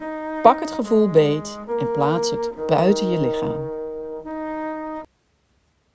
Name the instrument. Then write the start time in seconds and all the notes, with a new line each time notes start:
bassoon
0.00 D#4
0.83 G#3
1.67 A#3
2.56 D#3
4.23 D#4